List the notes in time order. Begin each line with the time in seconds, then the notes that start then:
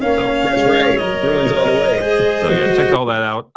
0.00 A#3 C#4 C#5 F5
0.55 G#3
0.97 F#3 A#4 D#5
1.98 G#3 G#4 C5
2.48 F#4